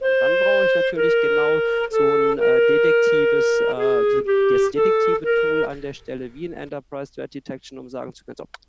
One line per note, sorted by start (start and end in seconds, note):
0.00 0.94 C5
0.95 1.89 A#4
1.90 2.37 A4
2.37 3.76 A#4
3.76 4.23 G#4
4.24 4.71 G4
4.73 5.20 A4
5.22 5.69 A#4